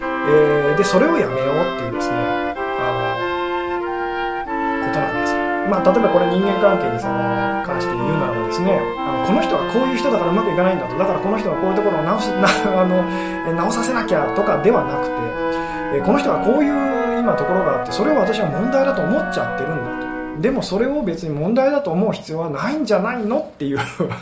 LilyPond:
<<
  \new Staff \with { instrumentName = "flute" } { \time 4/4 \tempo 4 = 94 c''4 d''4 e''4 f''4 | g''4 a''4 g''4 a''8 g''8 | f''4 g''4 f''4 g''4 | a''2 g''4 a''4~ |
a''2 gis''4 fis''4 | gis''2 fis''2 | gis''4 fis''4 e''4 dis''4 | cis''8 dis''16 e''16 dis''4 cis''8 b'4. | }
  \new Staff \with { instrumentName = "oboe" } { \time 4/4 g'2 c''4 b'4 | c''2 ais'4 a'4~ | a'4 c''2 ais'4 | a'8 ais'8 c''2.~ |
c''4. b'2~ b'8~ | b'4. cis''16 dis''16 cis''4 b'4~ | b'4. ais'8 gis'4 fis'4 | gis'4 fis'2. | }
  \new Staff \with { instrumentName = "clarinet" } { \time 4/4 e'4 g'2 f'4 | g'4 f'2 e'4 | f'4 e'4 f'4 e'4 | f'2 e'4 f'4~ |
f'4 fis'4 e'4 dis'4 | e'2. dis'4 | e'8 dis'8 cis'4 b2~ | b2 ais4 dis'4 | }
  \new Staff \with { instrumentName = "bassoon" } { \time 4/4 c'4 b4 c'4 d'4 | e'4 f'2 cis'4 | d'4 c'8 ais8 a4 g4 | f8 g8 a8 ais8 c'4 f4 |
f'4 dis'4 e'4 b8 a8 | gis8 fis8 e4 a4 b4 | e4 fis4 gis8 ais8 b4 | e4 fis2 b,4 | }
>>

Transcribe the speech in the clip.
えー、でそれをやめようっていうですねあのことなんです。まあ、例えばこれ人間関係にその関して言うならばですねあのこの人がこういう人だからうまくいかないんだと。だからこの人のこういうところを直す なあの直させなきゃとかではなくてこの人がこういう今ところがあってそれを私は問題だと思っちゃってるんだと。でもそれを別に問題だと思う必要はないんじゃないのっていう